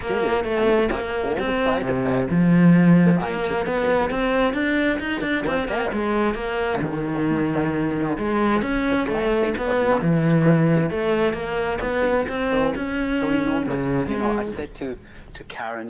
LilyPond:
\new Staff \with { instrumentName = "cello" } { \time 4/4 \tempo 4 = 132 ais4 a4 ais4 c'4 | c4 f2 ais4 | b4 c'4 d'4 dis'8 d'8 | c'8 ais8 gis4 ais4 dis4~ |
dis2 gis4 cis'4 | a4 b4 e2 | a4 ais4 b4 c'4 | cis'2 cis4 gis4 | }